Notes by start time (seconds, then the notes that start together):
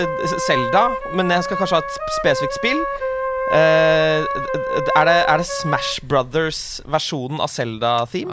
0.00 C5
1.00 C#5
1.99 D#5
2.24 C5
2.49 C#5
3.00 C5
3.97 C#5
4.46 C5
5.47 C#5